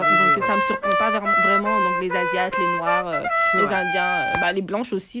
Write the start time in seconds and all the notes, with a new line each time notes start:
0.01 E5
0.40 C5
0.82 D5
1.24 E5
1.65 C5
2.09 B4
2.51 C5
2.85 D5
3.11 E5
3.23 F5
3.29 E5
3.73 G5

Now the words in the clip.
arrivé, donc ouais. ça me surprend pas vraiment. Donc les Asiates, les Noirs, C'est les vrai. Indiens, bah, les Blanches aussi.